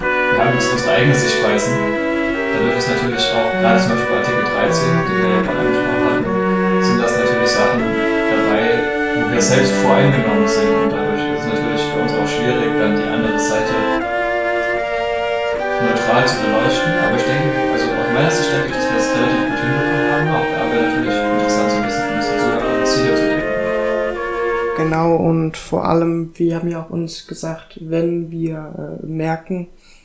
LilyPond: <<
  \new Staff \with { instrumentName = "trumpet" } { \time 4/4 \tempo 4 = 77 b'8 cis''8 d''4 e''2 | fis''4 d''4 cis''4 b'4 | cis''4 d''4 e''4 fis''4 | e''2 fis''2~ |
fis''4 a''4 f''2 | g''1 | gis''2 g''4 f''4~ | f''4 dis''2 cis''4 | }
  \new Staff \with { instrumentName = "horn" } { \time 4/4 fis'4 b'2 ais'8 b'8 | cis''4 b'4. ais'8 fis'4 | ais'4 b'4 a'2 | b'4 a'2.~ |
a'2 d''2~ | d''4 c''2 ais'4 | c''4 ais'2 c''4 | ais'8 gis'8 g'4 c''4 ais'4 | }
  \new Staff \with { instrumentName = "cello" } { \time 4/4 d'8 e'8 fis'4 e'4 g'4 | fis'2 g'8 fis'16 e'16 d'4 | fis'2 e'4 d'4~ | d'4 cis'4 d'2~ |
d'4. e'8 f'4 ais'4 | g'8 f'8 dis'8 f'8 g'4 f'4 | dis'4 f'4 dis'2 | d'4 dis'4 f'2 | }
  \new Staff \with { instrumentName = "cello" } { \time 4/4 b4. a8 gis8 cis'4 b8 | ais8 fis8 b4 e8 fis8 b,4 | fis4 b4 cis'4 d'4 | g4 a4 d2~ |
d4 d'8 c'8 ais2 | b4 c'8 d'8 dis'4 d'4 | c'4 d'4 dis'4 gis4 | ais4 c'8 ais8 a4 ais4 | }
>>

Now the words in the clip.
wir haben jetzt unsere eigenen Sichtweisen. Dadurch ist natürlich auch, gerade zum Beispiel bei Artikel 13, den wir ja gerade angesprochen hatten, sind das natürlich Sachen dabei, wo wir selbst voreingenommen sind. Und dadurch ist es natürlich für uns auch schwierig, dann die andere Seite neutral zu beleuchten. Aber ich denke, also aus meiner Sicht denke ich, dass wir das relativ gut hinbekommen haben. Auch da wäre natürlich interessant, so ein bisschen für unsere Zuhörer, was sie dazu denken. Genau, und vor allem, wir haben ja auch uns gesagt, wenn wir äh, merken,